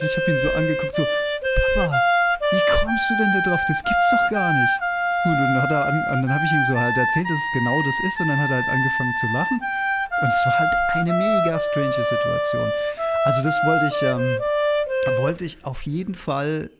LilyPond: \new Staff \with { instrumentName = "clarinet" } { \time 4/4 \tempo 4 = 125 c''2 d''4 c''4 | f''4 d''4 g''2 | f''4 g''4 f''2~ | f''4 g''4 a''4 ais''4~ |
ais''4 a''2. | g''4 f''2 e''4 | d''2. e''4 | f''4 d''8 c''8 d''4 c''4 | }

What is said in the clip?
Ich habe ihn so angeguckt, so, Papa, wie kommst du denn da drauf? Das gibt's doch gar nicht. Und dann, hat er an, und dann habe ich ihm so halt erzählt, dass es genau das ist. Und dann hat er halt angefangen zu lachen. Und es war halt eine mega strange Situation. Also das wollte ich, ähm, wollte ich auf jeden Fall